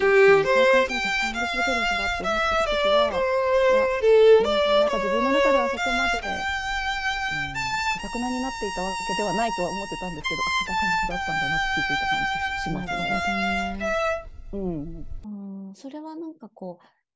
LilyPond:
\new Staff \with { instrumentName = "violin" } { \time 4/4 \tempo 4 = 135 g'4 c''4 g''4 f''4~ | f''4 e''4 d''4 c''4~ | c''4 a'4 d''4 cis''4~ | cis''4 f''4 g''2~ |
g''4 a''4 ais''2~ | ais''2. c'''4 | a''4 g''2.~ | g''4 f''2 e''4 | }